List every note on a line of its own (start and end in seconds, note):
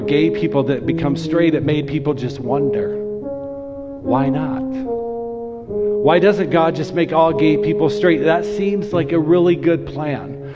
0.00 0.81 G#3
0.83 1.21 E3
1.21 1.61 D#3
1.62 2.43 C#3
2.44 3.21 G#3
3.21 4.02 C#4
4.04 4.85 C4
4.85 5.66 A#3
5.68 6.47 G#3
6.47 7.28 F#3
7.29 8.91 G#3
8.93 10.54 C#3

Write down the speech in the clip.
gay people that become straight, it made people just wonder why not? Why doesn't God just make all gay people straight? That seems like a really good plan.